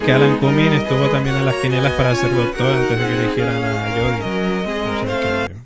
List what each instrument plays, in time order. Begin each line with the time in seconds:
0.00 cello G#3, viola B3, violin D#4 G#4
0.41 cello G3, viola D#4, violin A#4 D#5
0.84 cello G#3, viola G#4, violin B4
1.24 cello A#3, viola F#4, violin C#5 F#5
1.49 violin A#5
1.69 cello B3, violin D#5 G#5
2.10 cello C#4, viola F4, violin C#5
2.33 violin B4
2.52 cello D#4, viola F#4, violin A#4 F#5
2.96 cello C4, viola D#4, violin G#4
3.37 cello C#4, viola C#4, violin F5
3.80 cello A#3, violin A#4
4.20 cello F#3, violin D#5
4.63 cello G#3, viola C4, violin G#4
4.84 violin A#4
5.05 cello A3, violin C5 F5